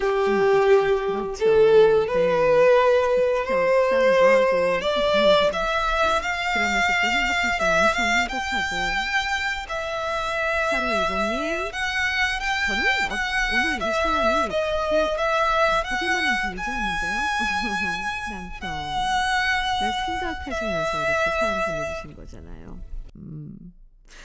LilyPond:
\new Staff \with { instrumentName = "violin" } { \time 4/4 \tempo 4 = 87 g'2 a'4 b'4~ | b'4 c''2 d''4 | e''4 f''2 e''8 f''8 | g''2 e''2~ |
e''4 fis''4 g''4 fis''4 | e''4 dis''4 e''4 fis''4 | gis''2. fis''4~ | fis''4.~ fis''16 e''2~ e''16 | }